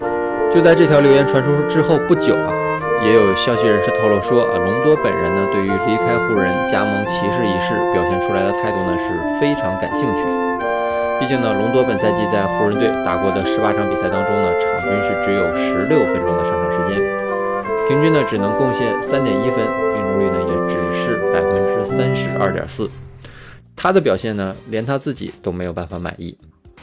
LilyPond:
<<
  \new Staff \with { instrumentName = "trumpet" } { \time 4/4 \tempo 4 = 85 ais'2~ ais'8. a'16 ais'8 c''8 | d''4 dis''4 d''4 c''4 | f''4 g''4 a''4. g''8 | a''2. g''4~ |
g''4 a''4 g''2 | f''2 e''4 d''4~ | d''4 c''4 d''4 e''4~ | e''4 d''2 e''4 | }
  \new Staff \with { instrumentName = "horn" } { \time 4/4 f'4 g'4 a'4 g'8 a'8 | ais'4 c''4 ais'4 g'4 | a'4 c''2.~ | c''4 e''4 a'4 d''4 |
c''4. d''8 e''4 c''4~ | c''4 d''4. c''4. | b'4 a'4 g'2 | a'2 g'2 | }
  \new Staff \with { instrumentName = "trombone" } { \time 4/4 d'2. dis'4 | f'2. e'4 | f'4. e'8 f'2~ | f'4 e'4 f'2 |
e'4 f'4 g'8 f'8 g'4 | a'4 g'4. a'16 ais'16 a'4 | g'8 f'8 e'4 d'4 c'4~ | c'2 b4 g4 | }
  \new Staff \with { instrumentName = "tuba" } { \time 4/4 ais8 a8 g4 f4 dis4 | ais4 a4 ais2 | a8 f8 c'4 f4 f'4~ | f'8 e'8 d'8 cis'8 d'8 c'8 ais4 |
c'4 f4 c'4 e'4 | a4 b4 c'4 f4 | g4 a4 b4 c'8 b8 | a8 g8 f4 g4 c4 | }
>>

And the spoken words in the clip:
就在这条留言传出之后不久啊，也有消息人士透露说啊，隆多本人呢，对于离开湖人加盟骑士一事表现出来的态度呢是非常感兴趣。毕竟呢，隆多本赛季在湖人队打过的十八场比赛当中呢，场均是只有十六分钟的上场时间。平均呢只能贡献三点一分，命中率呢也只是百分之三十二点四。他的表现呢，连他自己都没有办法满意。